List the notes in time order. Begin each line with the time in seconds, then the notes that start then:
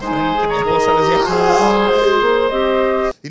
0.00 G#3 D#4 C5 G#5
0.34 G#4
0.48 C#5 A#5
0.63 D#3 D#5
0.98 G4
1.24 F3 G#4 C5 G#5
1.58 G3
1.87 G#3 C5
2.20 A#3
2.49 C4 G4 D#5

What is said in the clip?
frente. Mi esposa le decía, ¡ay! Y